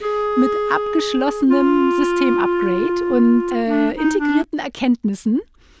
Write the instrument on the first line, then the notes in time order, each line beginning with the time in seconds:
clarinet
0.00 G#4
1.47 F4
3.66 D4
3.95 D#4
4.18 D4